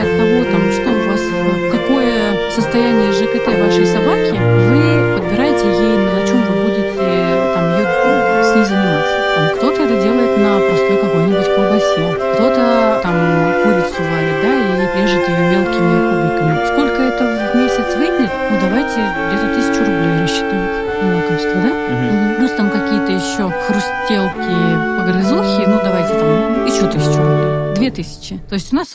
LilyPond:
<<
  \new Staff \with { instrumentName = "clarinet" } { \time 4/4 \tempo 4 = 69 c''2 d''4 c''4~ | c''4 ais'4 d''2 | e''4 f''4 g''4 e''4~ | e''4 d''4 e''4 f''4 |
g''4 a''8 g''8 f''2 | g''1 | fis''2. g''4 | fis''4 e''2 d''4 | }
  \new Staff \with { instrumentName = "violin" } { \time 4/4 a'8 ais'8 c''4. ais'4. | a'4 f'4 ais'2 | c''2 d''4 c''4~ | c''4 d''4 c''4 b'4 |
c''2. d''4~ | d''4 c''8 ais'8 a'2~ | a'2. b'4 | fis'4 b'4 a'8 g'8 fis'4 | }
  \new Staff \with { instrumentName = "viola" } { \time 4/4 f'2. g'4 | f'8 dis'8 d'4 f'4 g'4~ | g'4 a'4 g'2~ | g'2. f'4 |
g'4 f'2. | g'8 f'8 dis'4 e'2 | d'1~ | d'2 cis'4 a4 | }
  \new Staff \with { instrumentName = "double bass" } { \time 4/4 f8 g8 a8 f8 ais4 dis4 | f4 ais,4 ais4 g4 | c'4 b8 a8 b4 c'4~ | c'4 b4 c'4 d'4 |
e'4 f'4 a4 ais4 | b4 c'4 cis'2 | d'2 cis'4 b4 | a4 g4 a4 d4 | }
>>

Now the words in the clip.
от того, там, что у вас, э, какое состояние ЖКТ вашей собаки, вы подбираете ей, на чем вы будете там ее с ней заниматься. Там кто-то это делает на простой какой-нибудь колбасе, кто-то там курицу варит, да, и режет ее мелкими кубиками. Сколько это в месяц выйдет? Ну, давайте где-то тысячу рублей рассчитывать. На лакомство, да? Мгм. Плюс там какие-то еще хрустелки, погрызухи, ну давайте там еще тысячу рублей. Две тысячи. То есть у нас